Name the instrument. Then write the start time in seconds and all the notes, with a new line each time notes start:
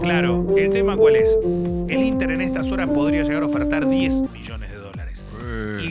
tuba
0.00 F3
0.46 G3
0.96 A3
1.42 F3
1.91 C4
2.87 D4
3.81 C4